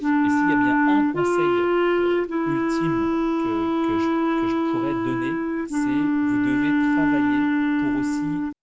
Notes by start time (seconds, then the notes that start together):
0.00 D4
1.13 F4
2.28 E4
5.69 D4